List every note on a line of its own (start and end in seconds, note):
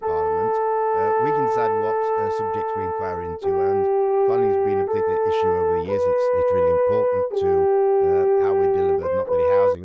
0.01 3.42 A4
3.42 4.87 G4
4.87 5.85 A4
5.88 7.31 B4
7.31 9.01 G4
9.01 9.26 C5
9.27 9.75 B4